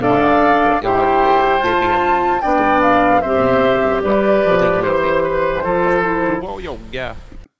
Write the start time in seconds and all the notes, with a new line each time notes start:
0.00 D4 A4 D5 F5
0.82 E4 G4 C5 G5
1.59 F4 A5
2.41 B3 D4 D5 G5
2.82 F5
3.21 C4 G4 C5 E5
4.02 G3 B4 D5
4.44 F3
4.81 E3 C5
5.23 B4
5.63 F3 F4 A4
6.02 E4